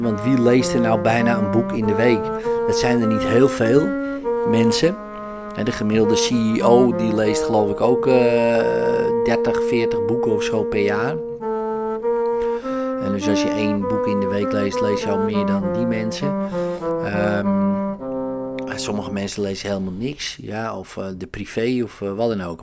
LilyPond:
\new Staff \with { instrumentName = "bassoon" } { \time 4/4 \tempo 4 = 100 gis4 f4 g4 a4 | ais4 c'4 cis'4 ais4 | gis2 ais8 gis8 g8 f8 | dis4 ais2.~ |
ais2. a4 | ais4 c'4 d'4 b4 | c'8 b8 a8 g8 f4 g8 f8 | e8 f8 g4 c2 | }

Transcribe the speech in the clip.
Want wie leest er nou bijna een boek in de week? Dat zijn er niet heel veel mensen. En de gemiddelde CEO die leest geloof ik ook uh, 30, 40 boeken of zo per jaar. En dus als je één boek in de week leest, lees je al meer dan die mensen. Um, sommige mensen lezen helemaal niks, ja, of uh, de privé of uh, wat dan ook.